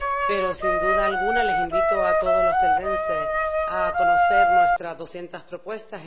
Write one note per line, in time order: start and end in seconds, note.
0.00 0.55 C#5
0.60 1.10 D#5
1.10 1.66 F#5
1.71 1.95 E5
1.95 2.23 D#5
2.24 2.51 E5
2.51 2.79 F#5
2.82 3.93 D#5
3.93 4.76 F5